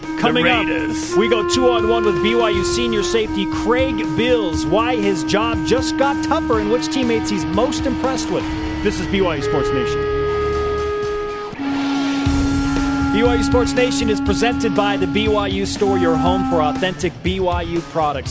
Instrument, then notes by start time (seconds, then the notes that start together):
clarinet
0.00 D#4
1.07 F4
3.21 D#4
9.38 G#4
11.57 C#4
15.80 C4